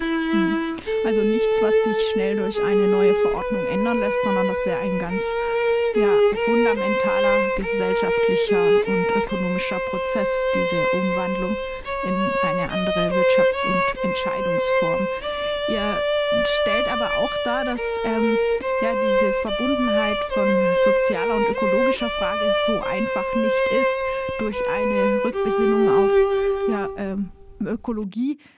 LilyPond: \new Staff \with { instrumentName = "violin" } { \time 4/4 \tempo 4 = 71 e'4 a'2 gis'4 | b'2 ais'4 gis'8 ais'8 | c''4 ais'4 gis'8 ais'8 c''4~ | c''2 cis''4 dis''8 c''8 |
cis''8 c''4. d''2~ | d''4 ais'4 c''4 d''4 | c''4 ais'8 c''8 d''4 c''4~ | c''4 b'4 g'2 | }